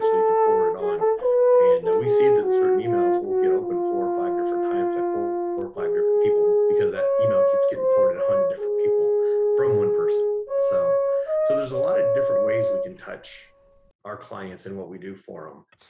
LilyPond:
\new Staff \with { instrumentName = "horn" } { \time 4/4 \tempo 4 = 149 a'2 gis'8 a'8 b'4~ | b'8 a'8 gis'4 fis'4 f'4 | fis'4 f'2.~ | f'2~ f'16 gis'4.~ gis'16~ |
gis'4~ gis'16 cis''2 c''8.~ | c''16 cis''4 gis'2~ gis'8.~ | gis'2 cis''2 | dis''4 cis''2. | }